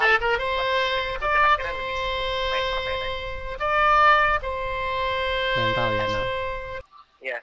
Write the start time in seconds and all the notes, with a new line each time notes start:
0.00 A4
0.20 A#4
0.38 C5
1.21 D5
1.58 C5
3.59 D5
4.42 C5